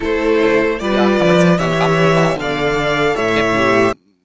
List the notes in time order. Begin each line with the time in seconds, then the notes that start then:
0.00 A3 E4 A4 C5
0.79 G3 F4 B4 D5
1.20 F3
1.57 E3 G4 C#5 E5
2.35 D3 A4 D5 F5
3.14 A2 C#5 E5
3.55 G4